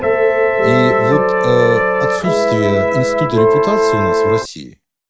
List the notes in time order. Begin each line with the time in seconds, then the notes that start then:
0.00 A3 A4 C5 E5
0.57 G3
1.11 F#3 D5
2.22 G#3 E4 B4 E5
3.32 A3 A4 C5